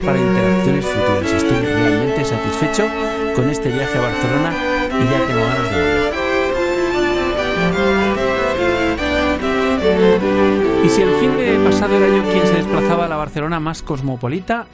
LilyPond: <<
  \new Staff \with { instrumentName = "violin" } { \time 4/4 \tempo 4 = 147 cis''2 d''4 e''8 fis''16 g''16 | fis''4 e''2.~ | e''4 fis''2 g''4 | e''2 f''4 g''4 |
a''2 g''4 f''4 | e''4 f''4 g''4 e''4 | d''8 c''8 b'4 a'2 | g'4 b'4 d''4 b'4 | }
  \new Staff \with { instrumentName = "violin" } { \time 4/4 ais'2 b'4 a'4~ | a'1~ | a'2. b'4 | g'8 c''8 e''4. d''8 c''4~ |
c''4 d''2 c''8 b'8 | c''2 d''4 g'4 | a'4 g'2 fis'4 | d'4 g'4 a'4 g'4 | }
  \new Staff \with { instrumentName = "viola" } { \time 4/4 fis'2. e'4 | d'4 cis'2.~ | cis'4 d'2. | c'8 e'8 a'8 ais'8 a'4 g'4 |
f'2 g'2~ | g'4 f'8 e'8 d'4 c'4 | a4 d'4 e'4 d'8 c'8 | b4 d'2. | }
  \new Staff \with { instrumentName = "cello" } { \time 4/4 fis2 b4 cis'4 | d'4 a2.~ | a4 d'4 c'4 b4 | c'4 cis'4 d'4 e'4 |
f'8 e'8 d'8 c'8 b8 f8 g4 | c'8 b8 a4 b4 c'4 | fis4 g4 c4 d4 | g,4 g4 fis4 g4 | }
>>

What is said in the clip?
para interacciones futuras. Estoy realmente satisfecho con este viaje a Barcelona y ya tengo ganas de volver. Y si el fin de pasado era yo quien se desplazaba a la Barcelona más cosmopolita,